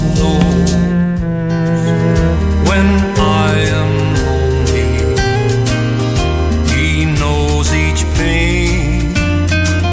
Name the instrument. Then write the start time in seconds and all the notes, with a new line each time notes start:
cello
0.00 F3
1.20 E3
2.36 G3
3.58 C3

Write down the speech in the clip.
knows when I am lonely. He knows each pain.